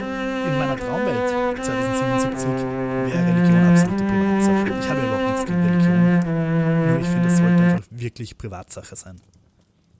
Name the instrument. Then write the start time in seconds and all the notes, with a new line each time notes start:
cello
0.00 C4
0.78 B3
1.57 C4
2.32 C3
3.12 F3
3.88 G3
4.68 C4
5.47 F3
6.25 E3
7.01 F3